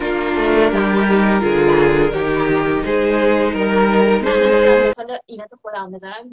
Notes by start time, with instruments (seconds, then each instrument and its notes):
0.00 cello A#3, viola D4, violin F4 A#4
0.36 cello A3
0.70 cello G3, violin G4
1.09 viola D#4
1.40 cello D3, viola F4, violin G#4
2.12 cello D#3, viola D#4, violin G4
2.84 cello G#3, violin G#4 C5
3.52 cello G3, violin A#4
4.20 cello G#3, violin G#4 C5